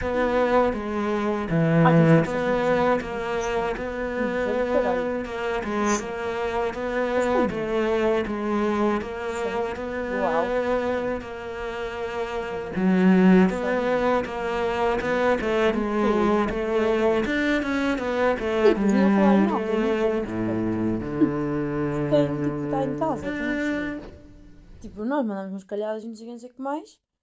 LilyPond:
\new Staff \with { instrumentName = "cello" } { \time 4/4 \tempo 4 = 80 b4 gis4 e4 b4 | ais4 b2 ais8 gis8 | ais4 b4 a4 gis4 | ais4 b2 ais4~ |
ais4 fis4 b4 ais4 | b8 a8 gis4 a4 d'8 cis'8 | b8 a8 g4 a4 a,4 | d2. d'4 | }